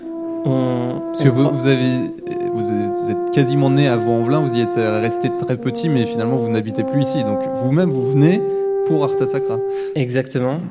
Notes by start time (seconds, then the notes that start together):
0.00 E4
2.21 F4
5.56 A#3
6.65 C4
7.77 G4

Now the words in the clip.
On, Parce que vous, vous avez, vous êtes quasiment né à Vaux-en-Velin, vous y êtes resté très petit, mais finalement vous n'habitez plus ici. Donc vous-même, vous venez pour Arta Sacra. Exactement.